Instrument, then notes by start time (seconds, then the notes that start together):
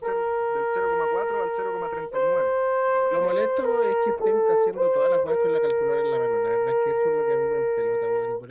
horn
0.01 A#4
2.12 C5
3.65 A#4
4.20 A4
4.76 C5
5.26 A#4